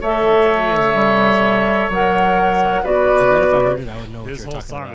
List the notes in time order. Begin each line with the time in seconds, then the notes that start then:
0.00 A3 A4 C#5 E5
0.94 G3
1.89 F#3 A#4 F#5
2.83 B3 F#4 B4 D5